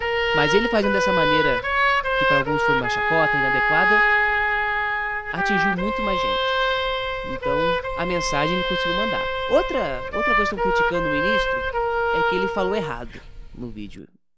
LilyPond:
\new Staff \with { instrumentName = "oboe" } { \time 4/4 \tempo 4 = 148 ais'2 b'2 | cis''4 c''4 ais'4 gis'4~ | gis'1~ | gis'4~ gis'16 g'4 c''4.~ c''16~ |
c''2~ c''16 b'4 c''8.~ | c''1~ | c''4 d''4 ais'4 c''4~ | c''4 ais'2. | }